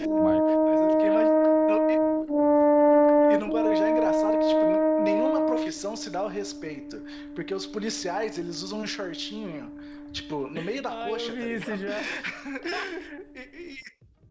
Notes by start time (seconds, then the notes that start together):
0.00 D#4
2.28 D4
3.46 D#4
5.75 D4